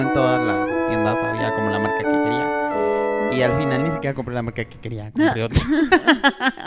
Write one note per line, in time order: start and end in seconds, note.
0.00 0.68 D#4
0.00 0.69 F#4
0.00 1.36 B4
0.00 0.66 F#5
0.66 2.02 E4
0.66 1.37 E4
0.66 1.34 G#5
1.36 2.03 C#4
1.36 2.71 A4
1.36 2.03 A5
2.02 3.37 D4
2.02 2.71 D4
2.02 2.70 F#5
2.70 3.40 G#3
2.70 3.37 B4
2.70 4.04 E5
3.37 4.08 A#3
3.37 4.06 C#4
3.37 4.05 C#5